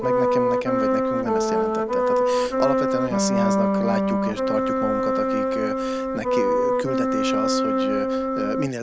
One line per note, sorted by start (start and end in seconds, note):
0.00 0.62 B3
0.64 1.25 C4
1.25 1.87 A3
1.87 2.49 B3
2.49 3.10 C4
3.10 4.34 G3
4.34 6.20 C4
6.22 6.83 B3
6.83 8.68 C4